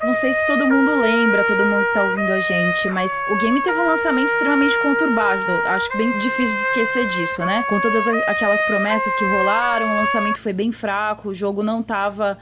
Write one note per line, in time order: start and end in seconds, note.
0.00 0.70 D#5
0.70 2.16 A#4
2.16 2.90 D#5
2.95 3.67 C#5
3.67 5.90 A#4
5.90 7.38 C5
7.40 8.12 C#5
8.12 8.86 D#5
8.89 9.61 C5
9.61 10.35 C#5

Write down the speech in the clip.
Não sei se todo mundo lembra, todo mundo que tá ouvindo a gente, mas o game teve um lançamento extremamente conturbado. Acho bem difícil de esquecer disso, né? Com todas aquelas promessas que rolaram, o lançamento foi bem fraco, o jogo não tava